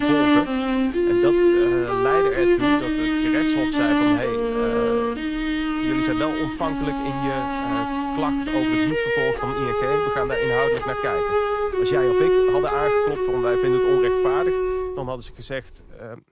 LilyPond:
\new Staff \with { instrumentName = "viola" } { \time 4/4 \tempo 4 = 128 d'4 c'4 f'2 | g'4 f'8 d'8 dis'2 | d'4 ais2 dis'4~ | dis'2 cis'2~ |
cis'2 dis'4 ais'4 | gis'2 ais'4 gis'4~ | gis'4 fis'2 gis'4 | fis'1 | }